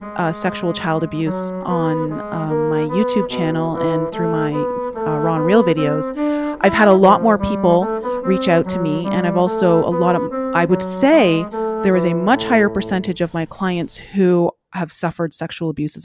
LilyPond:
\new Staff \with { instrumentName = "bassoon" } { \time 4/4 \tempo 4 = 146 gis2. fis4 | b4 gis4 ais4 b4 | b,4 e4 a4 b4 | a4 b4 c'4 d'4 |
e'4 f4 g4 a8 b8 | c'4 fis4 g4 a4 | b4 c'4 fis4 gis4 | a4 e4 a,2 | }